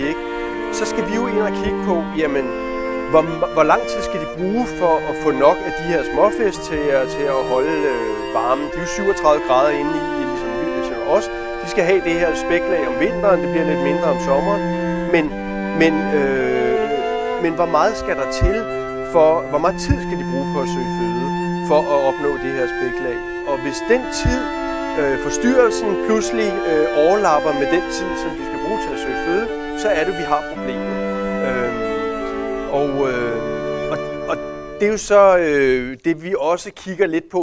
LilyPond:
<<
  \new Staff \with { instrumentName = "violin" } { \time 4/4 \tempo 4 = 55 ais'2 c''4 d''4 | g''2 ais''2 | a''2 g''2 | a''2 g''4 f''4 |
e''2 a''2~ | a''8 g''8 a''2. | g''2 a''8 g''8 fis''4 | e''2 d''2 | }
  \new Staff \with { instrumentName = "violin" } { \time 4/4 f'4 g'4 f'2 | ais'2 dis''4 c''4~ | c''4 d''2 c''4~ | c''2 b'4 c''4~ |
c''1~ | c''2 e''4 a'4 | d''4 c''8 ais'8 a'2 | b'4 a'8 g'8 fis'2 | }
  \new Staff \with { instrumentName = "viola" } { \time 4/4 d'2 c'4 ais4 | dis'4. f'8 g'2 | f'2. e'4 | f'4 e'4 d'4 a'4 |
g'2 f'2~ | f'2 e'4 f'4~ | f'4 e'2 d'4~ | d'4 cis'4 a2 | }
  \new Staff \with { instrumentName = "cello" } { \time 4/4 ais8 a8 g4 a4 ais4 | dis4 dis'4 dis4 e'4 | f'8 e'8 d'8 c'8 ais4 c'4 | f2 g4 a8 b8 |
c'4 c4 f2 | f'4. e'8 d'8 cis'8 d'8 c'8 | ais4 c'4 cis'4 d'4 | g4 a4 d2 | }
>>